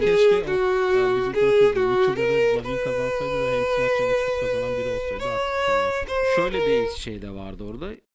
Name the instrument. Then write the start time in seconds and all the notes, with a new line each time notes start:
violin
0.00 G#4
0.47 F#4
1.34 G#4
1.75 F#4
2.16 A#4
2.64 B4
5.19 C#5
6.07 C5
6.52 A#4